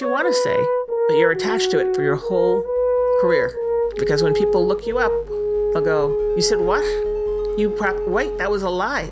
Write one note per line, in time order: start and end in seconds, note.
0.00 0.21 C#5
0.21 0.87 B4
0.88 1.32 A#4
1.32 2.20 F#4
2.21 2.64 A#4
2.64 3.52 B4
3.53 3.92 A#4
3.92 4.79 G#4
4.82 5.26 A#4
5.26 8.75 G#4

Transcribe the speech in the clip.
you want to say, but you're attached to it for your whole career. Because when people look you up, they'll go, You said what? You prop, wait, that was a lie.